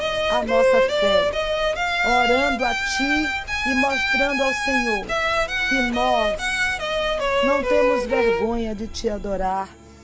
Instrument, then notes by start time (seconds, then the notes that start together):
violin
0.00 D#5
0.47 C5
0.88 D5
1.32 D#5
1.75 F5
2.58 G5
3.47 G#5
3.89 G5
4.28 G#5
5.08 E5
5.48 F#5
5.93 D#5
6.38 F#5
6.79 D#5
7.19 C#5
7.62 B4
8.09 A#4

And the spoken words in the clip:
a nossa fé, orando a Ti e mostrando ao Senhor que nós não temos vergonha de Te adorar